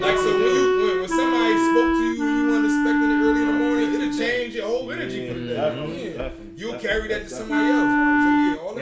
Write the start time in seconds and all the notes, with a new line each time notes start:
0.00 F#4
1.08 E4
2.16 D4
4.29 E4
7.48 D4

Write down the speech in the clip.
Like so when you when, when somebody Oh, yeah. spoke to you and you weren't expecting it early in the morning, it'll change your whole energy for the day. Definitely, Yeah. definitely, You'll definitely, carry that to somebody else. Hell yeah. So yeah, all that.